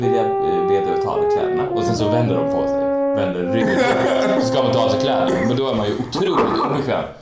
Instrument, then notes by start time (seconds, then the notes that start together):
horn
0.01 G4
1.12 G#4
1.39 F#4
1.69 F4
1.97 D#4
2.24 C#4
3.38 C4